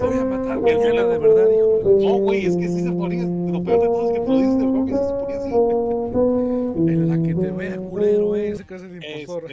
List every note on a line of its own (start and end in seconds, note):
0.00 0.60 C4
0.62 1.21 A#3
1.21 1.82 A3
1.83 2.43 G3
2.43 3.65 F3
3.67 4.26 A#3
4.26 4.87 C4
4.90 5.51 C#4
5.51 6.12 A#3
6.13 6.74 B3
6.74 7.35 E3
7.35 7.95 F#3
7.95 8.56 G#3